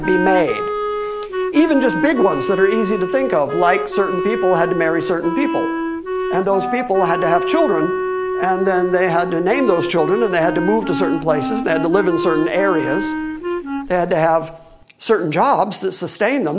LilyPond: \new Staff \with { instrumentName = "clarinet" } { \time 4/4 \tempo 4 = 139 dis'4 gis'2 fis'8 e'8 | dis'4 fis'2. | gis'4 fis'2. | e'2 fis'4 b4 |
fis'1~ | fis'2 f'4 fis'4 | dis'4 cis'4 c'4 cis'8 dis'8 | f'4 dis'2 f'8 cis'8 | }